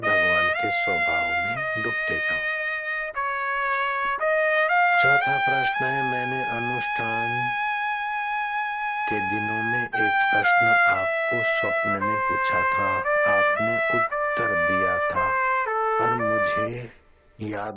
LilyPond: \new Staff \with { instrumentName = "trumpet" } { \time 4/4 \tempo 4 = 115 dis''4 f''2 dis''4~ | dis''2 cis''2 | dis''4 f''4 g''4 gis''4~ | gis''1~ |
gis''2. g''4 | f''4 e''2 c''4~ | c''4 d''4 e''4 d''4~ | d''4 c''4 a'4 d''4 | }